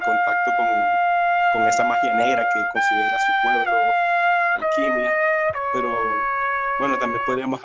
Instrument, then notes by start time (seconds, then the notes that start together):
trumpet
0.00 F5
2.75 G5
3.65 F5
4.60 D#5
5.54 C#5